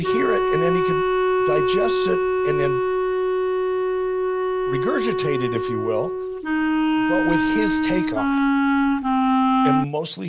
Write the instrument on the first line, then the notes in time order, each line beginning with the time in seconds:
clarinet
0.02 F#4
6.43 D#4
8.14 C#4
9.02 C4